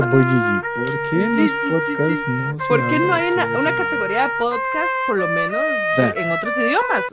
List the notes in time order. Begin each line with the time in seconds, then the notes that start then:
0.00 F4
0.62 A#4
2.59 C5
3.18 A#4
4.51 C5
5.17 D5
5.49 D#5
6.15 E5
6.44 D5
6.79 B4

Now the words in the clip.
voy Gigi. ¿Por qué en los podcasts no se ¿Por qué no hay una, categoría de podcast, por lo menos sea, de- en otros idiomas?